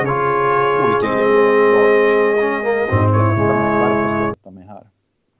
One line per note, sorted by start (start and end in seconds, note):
0.00 0.98 C#3
0.00 2.86 G#4
0.00 1.01 C#5
0.07 1.02 F4
1.01 2.86 G#3
1.01 2.37 C4
1.01 3.10 D#5
2.40 2.62 C#4
2.62 2.87 A#3
2.86 3.36 G#2
2.86 3.35 C4
2.86 3.11 F#4
3.11 4.34 E4
3.11 4.34 C#5
3.35 4.34 C#3
3.35 4.34 G#3